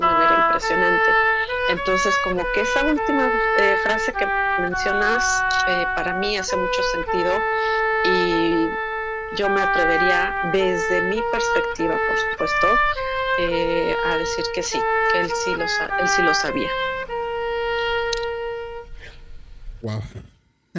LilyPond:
\new Staff \with { instrumentName = "oboe" } { \time 4/4 \tempo 4 = 102 e'4 a'4. b'8 cis''4 | b'4 a'2 g'4 | fis'2. b'4 | a'1 |
g'2 a'4 ais'4 | a'4 d''4 c''4 ais'4~ | ais'4 a'4 ais'8 gis'8 g'4 | c''4 ais'2. | }